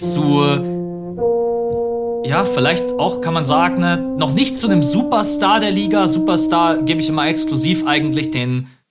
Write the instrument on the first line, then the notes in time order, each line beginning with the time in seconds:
tuba
0.01 F3
1.17 A#3
2.31 B3
3.46 C4
4.66 D4
5.80 D#4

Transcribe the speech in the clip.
zu ja, vielleicht auch kann man sagen, ne, noch nicht zu einem Superstar der Liga. Superstar gebe ich immer exklusiv eigentlich den